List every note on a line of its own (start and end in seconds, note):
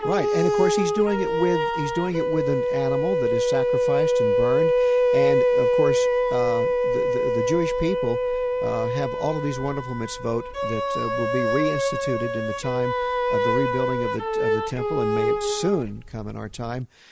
0.00 1.05 G#4
1.05 2.11 A#4
2.13 10.53 B4
10.53 12.63 C#5
12.63 14.18 B4
14.18 14.70 A4
14.77 15.82 G#4